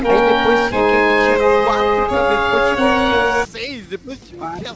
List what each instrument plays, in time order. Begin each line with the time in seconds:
0.00 tuba A#3, saxophone C#4, violin A#4, oboe G5
0.70 tuba G#3, saxophone D#4, violin C5, oboe G#5
1.38 saxophone G#4, oboe D#5
2.08 tuba C#4, violin C#5, oboe F5
2.76 tuba C4, saxophone A#4, oboe F#5
3.11 tuba A#3